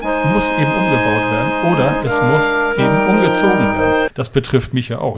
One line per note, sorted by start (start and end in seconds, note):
0.00 2.75 G#3
0.00 2.05 D#4
0.00 2.05 C5
0.00 2.05 G#5
2.05 2.73 D4
2.05 3.75 A#4
2.05 2.74 F5
2.75 3.09 G3
2.75 4.08 D#4
2.75 4.08 G5
3.10 3.40 F3
3.40 3.74 G3
3.76 4.08 D#3
3.76 4.08 C5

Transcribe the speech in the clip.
muss eben umgebaut werden oder mhm. es muss eben umgezogen werden. Das betrifft mich ja auch.